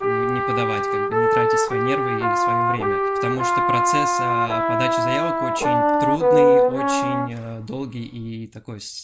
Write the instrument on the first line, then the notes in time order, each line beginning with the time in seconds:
trombone
0.00 G4
1.11 A4
1.69 G4
2.21 F4
2.81 G4
3.38 F4
4.49 E4
5.63 D4
6.19 B3
6.74 C#4